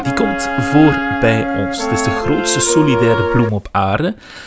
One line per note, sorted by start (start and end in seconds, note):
0.00 1.33 C#3
0.00 1.74 C#4
0.00 1.77 G#4
0.00 2.63 F5
1.33 1.77 C#4
1.77 2.63 A3
1.77 2.20 C4
1.77 2.22 C#5
2.21 3.49 F4
2.21 2.65 C5
2.65 3.49 A#3
2.65 3.49 A#4
2.65 3.49 C#5